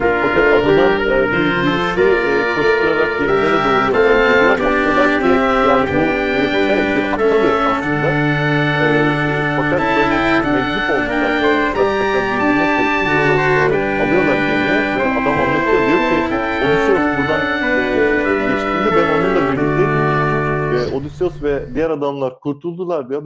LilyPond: <<
  \new Staff \with { instrumentName = "oboe" } { \time 4/4 \tempo 4 = 92 ais'2 c''4 d''4~ | d''4 e''4 f''4 d''4 | e''4 g''2 e''4 | fis''2. a''8 g''8 |
fis''4 g''4 ais''4 a''4~ | a''4 g''2. | a''4 g''4 fis''2 | e''2 d''2 | }
  \new Staff \with { instrumentName = "trumpet" } { \time 4/4 f'4 g'8 ais'4 a'8 ais'4~ | ais'2 a'4 g'4~ | g'2 b'4 a'4~ | a'1~ |
a'4 ais'8 c''8 d''2~ | d''8 c''8 b'2 c''4~ | c''4 a'2 b'4~ | b'4 a'8 g'8 fis'2 | }
  \new Staff \with { instrumentName = "cello" } { \time 4/4 d'2 f'2~ | f'4 g'4 c'4 d'4 | c'4 d'2 cis'4 | d'2. e'4 |
d'2 g'2 | fis'4 d'2 e'4~ | e'4. cis'8 d'2~ | d'4 cis'4 a2 | }
  \new Staff \with { instrumentName = "tuba" } { \time 4/4 ais8 a8 g4 f4 ais4 | a4 g4 a4 b4 | c'4 b4 g4 a4 | d2. cis'4 |
d'4 ais8 a8 g4 d'4 | d4 g2 c'8 b8 | a8 b8 cis'8 a8 d'8 cis'8 b8 a8 | g4 a4 d2 | }
>>